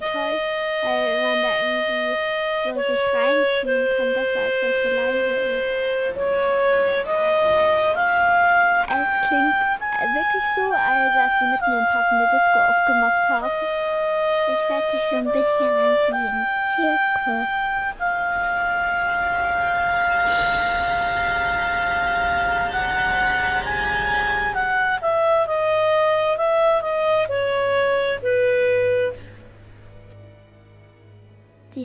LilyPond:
\new Staff \with { instrumentName = "clarinet" } { \time 4/4 \tempo 4 = 66 dis''2. cis''4 | c''2~ c''8. cis''4 dis''16~ | dis''8. f''4 g''4 gis''4 g''16~ | g''8. f''2 dis''4~ dis''16~ |
dis''8. d''4 g''2 f''16~ | f''1~ | f''4 fis''4 gis''4 fis''8 e''8 | dis''4 e''8 dis''8 cis''4 b'4 | }